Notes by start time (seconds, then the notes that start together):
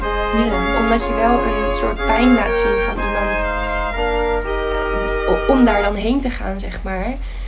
0.00 G#3 G#4 C5 D#5
0.45 C#4 C#5 F5
0.97 C#3 F4 G#4 C#5
1.95 C#4 G#4 C#5 F5
2.20 C4
2.43 A#3 A#4 G5
2.96 G#3 D#4 C5 G#5
3.43 F5
3.92 A#3 D4 A#4
4.43 D#3 G4 D#5
5.64 G#4 F5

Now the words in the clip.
Ja. omdat je wel een soort pijn laat zien van iemand, eh, om daar dan heen te gaan, zeg maar.